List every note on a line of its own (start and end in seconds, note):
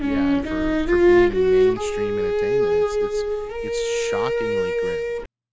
0.00 0.43 C#4
0.44 0.87 D#4
0.87 1.31 F4
1.32 1.75 F#4
1.75 3.49 G#4
3.49 5.23 A#4